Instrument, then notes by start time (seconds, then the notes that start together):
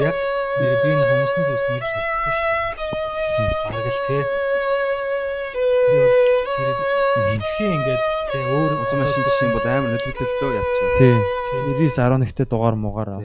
violin
0.00 C#5
1.80 E5
2.77 D#5
3.71 C#5
5.54 B4
6.45 C#5
7.40 D#5
8.29 C#5
10.15 B4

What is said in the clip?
яг нэр биенийхээ өмсөн зүйлснэр л харьцдаг шүү дээ. Монголчууд бол бараг л те. Би бол тэрийг хитрхийн ингээд те өөр Унсан машин жишээ бол амар нөлөөтөлтөө ялцгаа. Тий. Тий. 99.11-т дугаар муугаар